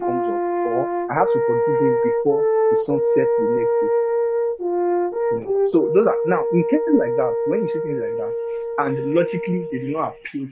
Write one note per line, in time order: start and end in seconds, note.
0.00 1.12 F4
1.16 2.28 A#4
2.28 2.85 A4
2.88 4.59 A#4
4.59 5.12 F4
5.12 5.41 A#4
5.45 5.72 G4
5.72 10.29 A#4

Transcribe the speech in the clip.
comes up, or I have to forgive him before the sun sets the next day? You know, so those are now in cases like that, when you see things like that, and logically they do not appeal